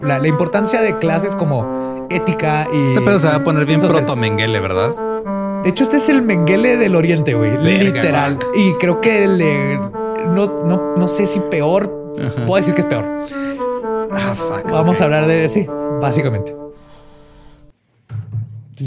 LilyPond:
\new Staff \with { instrumentName = "bassoon" } { \time 4/4 \tempo 4 = 115 c'8 b8 a4 g4 c4 | a4 b4 cis'4 d'4 | a4 ais8 a8 g4 a4 | d2 d'4 cis'4 |
b4 a4 g4 a4 | d1 | d'4. cis'8 b8 a8 g8 e8 | a4 a,4 d2 | }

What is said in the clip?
la- la importancia de clases como ética y. Este pedo se va a poner bien social. proto Menguele, ¿verdad? De hecho, este es el Menguele del Oriente, güey. Verga, Literal. Y creo que le- no, no, no sé si peor. Puedo decir que es peor. Ah, fuck. Vamos a hablar de sí, básicamente. ¿Sí